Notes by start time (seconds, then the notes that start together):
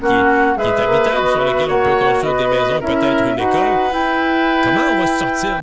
0.00 A#3 C#4 F#4 F#5
0.55 G#3 G#4 B4 E5
0.86 A#3
1.11 B3 F#4 D#5
1.39 E5
1.67 A#3 C#5 F#5
2.23 B3 B4 D#5
2.80 C#4 E4 A#4 E5
3.35 D#4 F#4 B4 F#5
3.90 E4 G5